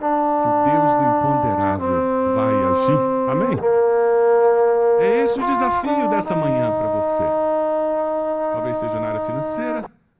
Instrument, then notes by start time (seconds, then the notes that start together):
trombone
0.00 D4
1.78 C4
3.58 A#3
5.40 F4
5.85 D4
6.24 D#4